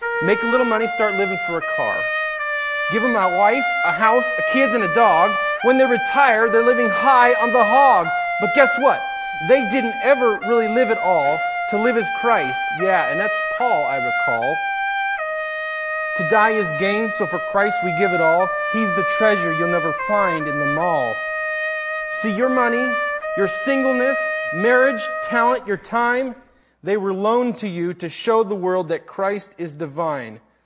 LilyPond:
\new Staff \with { instrumentName = "trumpet" } { \time 4/4 \tempo 4 = 75 ais'4 f''4 dis''4 d''4 | f''4 dis''4 d''4 g''4 | d''4 dis''4 f''4 g''4~ | g''4 f''2 g''4 |
dis''4 f''4 g''4 dis''4~ | dis''2 f''4 d''4~ | d''4 c''8 d''8 dis''2 | d''4 dis''2. | }